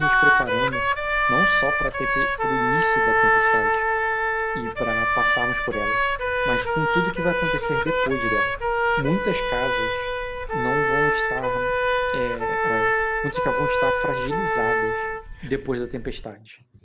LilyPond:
\new Staff \with { instrumentName = "oboe" } { \time 4/4 \tempo 4 = 126 fis'4 b'8 cis''8 d''2 | cis''4 a'2.~ | a'2 d''2 | cis''4 b'4 ais'4 b'4 |
ais'8 b'8 cis''4 ais'4 b'4~ | b'2 a'2 | b'2 a'2 | b'2 a'2 | }